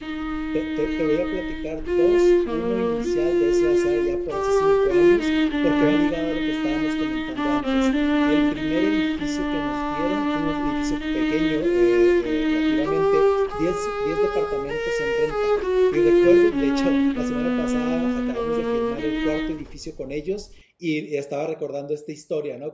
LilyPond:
\new Staff \with { instrumentName = "viola" } { \time 4/4 \tempo 4 = 98 dis'2. f'4 | ais4 f'2 g'4 | f'8 dis'8 d'4 dis'2 | d'8 c'8 d'4 dis'4 d'4~ |
d'2 dis'4 f'4 | dis'4 g'4 gis'2 | ais'4 gis'8 fis'8 f'4 cis'4 | b2 ais4 dis'4 | }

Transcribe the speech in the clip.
Te, voy a platicar dos, uno inicial de esas ya por hace cinco años, porque va ligado a lo que estábamos comentando antes. El primer edificio que nos dieron fue un edificio pequeño, eh, eh, relativamente, 10 departamentos en renta. Y recuerdo, y de hecho la semana pasada acabamos de firmar el cuarto edificio con ellos y, estaba recordando esta historia, ¿no?